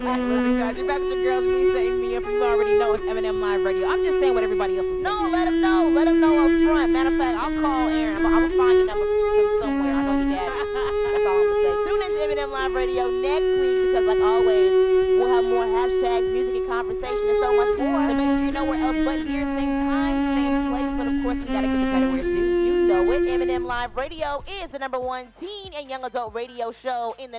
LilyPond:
\new Staff \with { instrumentName = "viola" } { \time 4/4 \tempo 4 = 81 b4 fis'2 gis'4 | fis'2. e'4~ | e'2 dis'4 e'8 fis'8 | gis'4 cis'4 gis'2~ |
gis'4 fis'2.~ | fis'2. gis'4 | cis'4 dis'4 cis'2~ | cis'4 c'4 f'2 | }